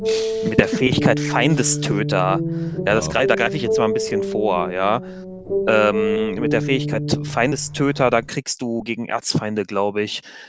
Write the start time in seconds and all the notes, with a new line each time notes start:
0.00 A3
0.91 D3
2.27 E3
2.75 F#3
3.18 G3
3.64 A3
4.09 G3
4.54 F#3
5.48 G3
5.90 A3
6.36 D3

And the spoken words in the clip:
mit der Fähigkeit Feindestöter ja, das, da greife ich jetzt mal ein bisschen vor, ja. Ähm, mit der Fähigkeit Feindestöter, da kriegst du gegen Erzfeinde, glaube ich,